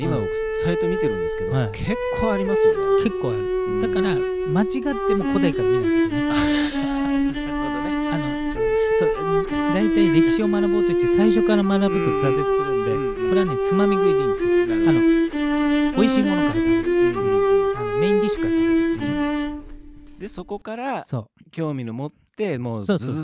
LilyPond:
\new Staff \with { instrumentName = "viola" } { \time 4/4 \tempo 4 = 98 a'2. b'4 | a'8 g'8 fis'2. | g'8 cis'8 fis'8 e'8 d'4 cis'4 | d'2 a'4 g'8 d'8 |
e'4 f'2 g'4~ | g'4. fis'8 g'4. f'8 | e'4 d'4 c'8 d'8 e'8 f'8 | g'4 gis'4 e'4 d'4 | }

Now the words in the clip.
今うん。僕サイト見てるんですけど、はい。結構ありますよね。結構ある。うん。だから、間違っても古代から見ないことね。なるほどね、あの、うん。そう大体歴史を学ぼうとして最初から学ぶと挫折するんで、うんうん。これはねつまみ食いでいいんですよ。なるほど。あの美味しいものから食べる、あのメインディッシュから食べるってうんいうね、うん。でそこからそ興味の持ってもうズそうそうそう。